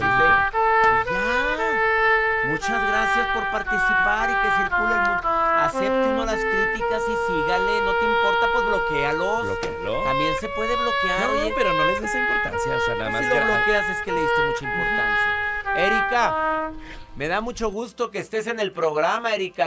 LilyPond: \new Staff \with { instrumentName = "oboe" } { \time 4/4 \tempo 4 = 115 g'4 a'4 b'4 a'4~ | a'4 g'2 fis'4 | g'4 f'4 e'4 c'4 | a'4 ais'2.~ |
ais'2. c''4 | cis''2 c''4 gis'4 | ais'4 gis'2 ais'4 | gis'2 g'4 dis'4 | }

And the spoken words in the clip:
solicité. Y ya. Muchas gracias por participar y que circule el mundo. Acepte uno las críticas y sígale. No te importa, pues bloquealos. Bloquéalo. También se puede bloquear. No, oye. pero no les des esa importancia, o sea, nada Pues más. si lo gra- bloqueas es que le diste mucha importancia. Erika, me da mucho gusto que estés en el programa, Erika.